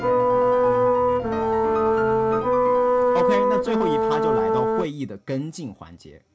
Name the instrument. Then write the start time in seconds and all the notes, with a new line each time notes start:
bassoon
0.00 B3
1.23 A3
2.42 B3
3.64 A3